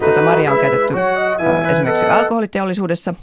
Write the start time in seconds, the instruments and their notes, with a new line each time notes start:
0.00 tuba A3, trombone D#4, horn F#4, trumpet B4
0.45 tuba G#3, trombone E4, horn B4, trumpet E5
0.92 tuba F#3, trombone F#4, horn C#5, trumpet F#5
1.15 horn D#5
1.38 tuba E3, trombone B3, horn E5, trumpet G#5
1.64 trombone B4
1.84 tuba B3, trombone A4, horn D#5, trumpet F#5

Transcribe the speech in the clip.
tätä marjaa on käytetty esimerkiksi alkoholiteollisuudessa.